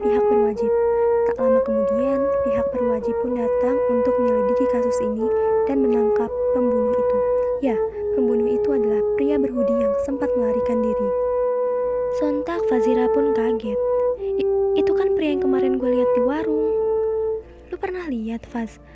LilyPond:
\new Staff \with { instrumentName = "horn" } { \time 4/4 \tempo 4 = 110 gis'4 ais'4. c''8 cis''4~ | cis''4 b'8 ais'8 b'2~ | b'4. a'4 gis'4 b'8~ | b'2 a'8 gis'4.~ |
gis'4. cis''4 b'4.~ | b'2. a'4~ | a'4 b'4 g'2 | fis'4 b'4 a'2 | }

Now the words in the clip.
pihak berwajib. Tak lama kemudian, pihak berwajib pun datang untuk menyelidiki kasus ini dan menangkap pembunuh itu. Ya, pembunuh itu adalah pria berhudi yang sempat melarikan diri. Sontak Fazira pun kaget. itu kan pria yang kemarin gue lihat di warung. Lu pernah lihat, Faz?